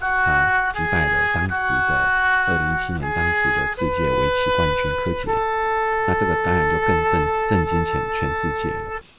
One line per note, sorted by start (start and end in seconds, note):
0.00 0.73 F#4
0.73 1.48 G#4
1.48 2.98 F#4
3.01 3.76 G#4
3.77 5.26 B4
5.26 9.01 A4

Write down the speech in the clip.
它击败了当时的二零一七年当时的世界围棋冠军柯洁。那这个当然就更震震惊全全世界了，